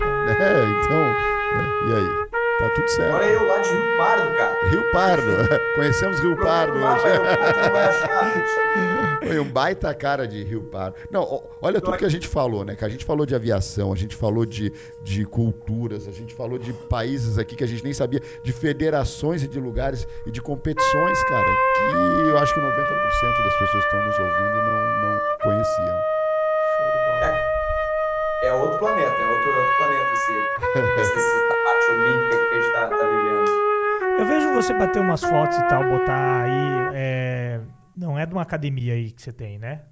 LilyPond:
\new Staff \with { instrumentName = "trumpet" } { \time 4/4 \tempo 4 = 52 gis'2 ais'2~ | ais'4. a'8 ais'4 a'4 | ais'1~ | ais'1~ |
ais'2 c''4 d''4~ | d''2 dis''2~ | dis''4 cis''4. b'8 ais'4~ | ais'8 gis'4 fis'4 f'8 fis'4 | }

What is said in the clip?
Né? Então, é, e aí? Tá tudo certo. Olha eu lá de Rio Pardo, cara. Rio Pardo. Conhecemos Rio Pardo hoje. Rio Pardo não vai achar. Foi um baita cara de Rio Pardo. Não, olha tudo que a gente falou, né? Que a gente falou de aviação, a gente falou de, de culturas, a gente falou de países aqui que a gente nem sabia, de federações e de lugares e de competições, cara, que eu acho que 90% das pessoas que estão nos ouvindo não, não conheciam. Show de bola. É, é outro planeta, é outro, outro planeta esse, esse, essa parte olímpica que a gente tá, tá vivendo. Eu vejo você bater umas fotos e tal, botar aí. é, Não é de uma academia aí que você tem, né?